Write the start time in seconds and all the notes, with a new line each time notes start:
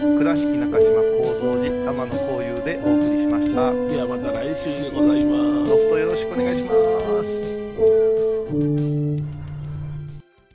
0.00 D4
0.72 A3
1.40 B3
2.11 C#4
2.81 D4
3.53 B3
4.22 C#4
4.95 D4
5.65 A3
6.35 B3
6.68 A3
7.04 G#3
7.77 A3
8.49 D3